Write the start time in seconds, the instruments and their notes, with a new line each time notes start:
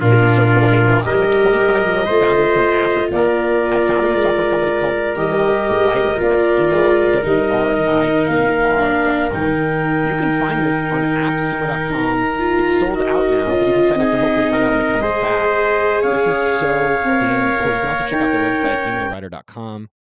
0.00 tuba A#2, viola D4, trumpet F4, clarinet A#4
1.03 tuba G3, viola G4, trumpet A#4, clarinet D#5
2.05 tuba A3, viola F4, trumpet C5
3.11 tuba A#3, trumpet A#4, clarinet D5
4.13 tuba G#3
5.15 tuba G3, viola G4, clarinet D#5
5.68 tuba G#3
6.17 tuba A#3, viola F4, clarinet D5
6.71 tuba G#3
7.22 tuba G3, viola D#4, clarinet D#5
7.76 tuba D#3
8.26 tuba A#3, clarinet F5
8.78 viola D4
9.32 tuba D#3, viola D#4, clarinet G5
11.89 tuba D#4, clarinet A#5
12.38 viola F4
12.92 viola F#4, clarinet D#5
13.46 tuba C#4, viola F4
13.94 tuba C4, viola D#4, trumpet G#4
14.51 trumpet A#4
15.00 tuba G#3, viola G#4, trumpet C5
16.01 tuba C#4, trumpet C#5, clarinet F5
17.04 tuba C4, viola A#4
17.60 tuba A#3
18.11 tuba D#4, clarinet G5
18.62 tuba C#4